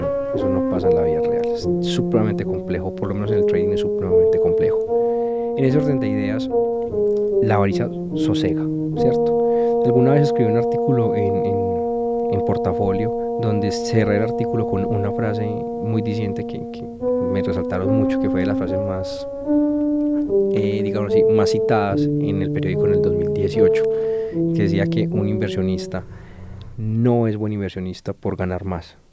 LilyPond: \new Staff \with { instrumentName = "tuba" } { \time 4/4 \tempo 4 = 74 cis'8 c'8 ais4 f4 fis4 | gis4 a4 ais4 c'4 | ais8 gis8 g8 f8 dis4 ais4~ | ais1~ |
ais1~ | ais4 b4 c'4 cis'4 | d'4 g4 a4 d4 | gis4 a4 e4 fis4 | }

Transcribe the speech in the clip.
eso no pasa en la vida real. Es supremamente complejo, por lo menos en el trading es supremamente complejo. En ese orden de ideas, la avaricia sosega, ¿cierto? Alguna vez escribí un artículo en, en, portafolio donde cerré el artículo con una frase muy diciente que, me resaltaron mucho, que fue de las frases más, eh, digamos así, más citadas en el periódico en el 2018, que decía que un inversionista no es buen inversionista por ganar más,